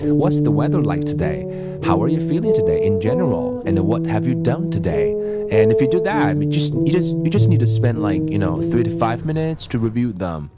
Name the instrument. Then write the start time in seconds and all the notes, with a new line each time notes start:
tuba
0.00 D3
1.19 F#3
1.82 E3
2.42 A3
3.04 B3
3.63 E3
4.90 G#3
5.50 A3
6.10 D3
6.73 E3
7.34 A2
7.93 D#3
8.55 E3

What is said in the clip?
What's the weather like today? How are you feeling today in general? And what have you done today? And if you do that, just you just you just need to spend like you know three to five minutes to review them.